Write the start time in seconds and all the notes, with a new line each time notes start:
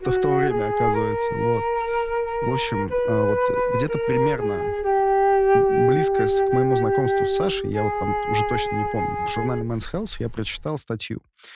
0.00 F#4
0.49 G#4
0.94 A#4
2.89 B4
3.88 A#4
4.37 G#4
4.84 G4
7.73 G#4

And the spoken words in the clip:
то, в то время, оказывается, вот. В общем, а, вот где-то примерно близко к моему знакомству с Сашей, я вот там уже точно не помню, в журнале Men's Health я прочитал статью